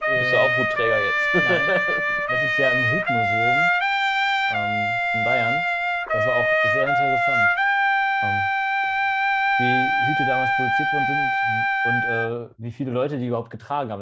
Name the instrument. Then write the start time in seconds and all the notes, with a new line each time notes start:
trumpet
0.01 D#5
0.75 D5
2.27 D#5
3.06 F5
3.80 G5
4.54 F5
6.09 D#5
6.86 F5
7.56 G5